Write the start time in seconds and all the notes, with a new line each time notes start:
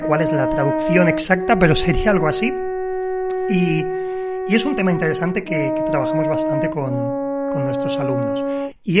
0.00 D#4
1.30 F#4
5.45 D#4
6.79 C#4